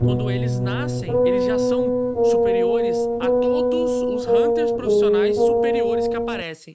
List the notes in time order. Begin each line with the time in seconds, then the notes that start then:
0.00 B2
1.08 B3
2.15 A#3
3.20 B3
4.26 A#3
4.84 G#3
5.36 A#3